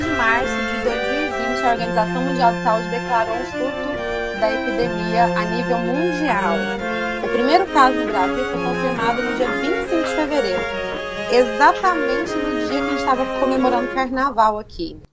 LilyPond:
<<
  \new Staff \with { instrumentName = "violin" } { \time 4/4 \tempo 4 = 137 e''4 f''4 g''4 e''4 | a''1~ | a''4 g''2 a''4~ | a''4. gis''4 fis''4 f''8~ |
f''8 cis''4 dis''4 f''8 fis''8 gis''8~ | gis''8 fis''4 f''4 dis''8 f''8 fis''8 | f''8 dis''2~ dis''8 cis''4 | dis''4 f''4 dis''4 cis''4 | }
  \new Staff \with { instrumentName = "clarinet" } { \time 4/4 c''2 d''4 c''4~ | c''1 | d''2 c''2~ | c''2~ c''8 cis''4 c''8~ |
c''8 ais'4 gis'2~ gis'8~ | gis'8 ais'4 gis'8 ais'8 c''4 cis''8~ | cis''2 c''4 ais'4 | gis'2~ gis'8 fis'8 f'4 | }
  \new Staff \with { instrumentName = "cello" } { \time 4/4 g'4 a'4 g'2 | f'1~ | f'2 e'4 f'4~ | f'2~ f'8 ais4 f'8~ |
f'4. dis'4 cis'4. | c'8 cis'8 dis'8 f'8 fis'8 gis'4 ais'8~ | ais'4 gis'2 f'4 | dis'4 cis'4 c'4 cis'8 f'8 | }
  \new Staff \with { instrumentName = "double bass" } { \time 4/4 c'4 a4 b4 c'4 | f2. f'8 e'8 | d'8 c'8 ais4 c'4 f4~ | f2~ f8 g4 a8~ |
a8 ais4 c'4 cis'4 f8~ | f8 ais8 c'8 cis'4 c'4 ais8 | gis8 fis4 gis4. ais4 | c'4 cis'4 gis4 ais8 gis8 | }
>>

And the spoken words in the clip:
de março de 2020, a Organização Mundial de Saúde declarou um surto da epidemia a nível mundial. O primeiro caso no Brasil foi confirmado no dia 25 de fevereiro, exatamente no dia que a gente estava comemorando carnaval aqui.